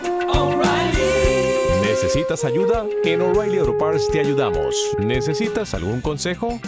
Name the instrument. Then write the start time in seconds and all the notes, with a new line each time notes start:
horn
0.02 F4
0.96 C5
2.37 A#4
2.81 G#4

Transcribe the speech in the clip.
¿Necesitas ayuda? En O'Reilly Auto Parts te ayudamos. ¿Necesitas algún consejo?